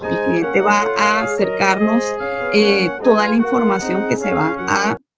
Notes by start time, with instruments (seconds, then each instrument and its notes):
0.00 tuba G#3, trombone D#4, horn C5, trumpet G#5
0.40 tuba A#3, trombone C#4, horn C#5, trumpet F#5
0.59 trombone D#4
0.79 tuba A3, trombone F4
0.99 tuba A#3, trumpet F5
1.19 tuba G#3, trombone G#4
1.38 tuba F#3, trombone A#4, trumpet D#5
1.79 tuba G#3, trombone G#4, horn C5
2.19 tuba C#4, horn C#5, trumpet F5
2.40 tuba B3
2.58 tuba A#3, trombone C#4, trumpet F#5
2.98 tuba G#3, trombone D#4, horn B4, trumpet G#5
3.17 trombone F4
3.38 tuba A#3, trombone F#4, horn A#4, trumpet F#5
3.59 trombone F4
3.80 tuba C4, trombone D#4, horn G#4
4.17 tuba C#4, trombone C#4, trumpet F5
4.57 tuba F#3, horn A#4, trumpet F#5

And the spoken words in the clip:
El cliente va a acercarnos eh, toda la información que se va a